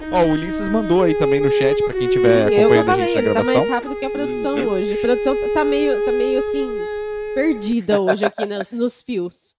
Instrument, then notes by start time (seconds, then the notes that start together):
viola
0.00 D#4
0.95 G#4
1.92 F#4
2.41 G#4
2.86 A#4
3.84 G#4